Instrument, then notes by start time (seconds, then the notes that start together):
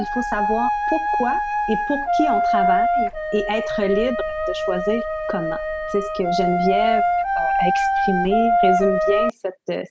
flute
0.00 G#5
2.05 F5
3.12 D#5
6.22 F5
7.23 G5
8.29 F5
8.80 D#5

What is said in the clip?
il faut savoir pourquoi et pour qui on travaille et être libre de choisir comment c'est ce que Geneviève euh, a exprimé, résume bien cette,